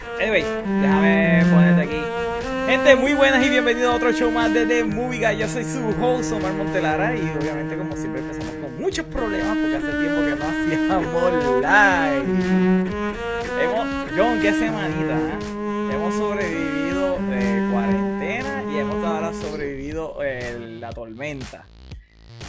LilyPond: \new Staff \with { instrumentName = "cello" } { \time 4/4 \tempo 4 = 98 ais8 a8 g4 f4 ais4 | c'4 d'4 dis'2 | dis1~ | dis2. dis'4 |
d'4 dis'4 b4 cis'4 | fis4 gis8 ais8 b8 cis'8 dis'4 | dis4 gis2 cis'4 | g2 gis2 | }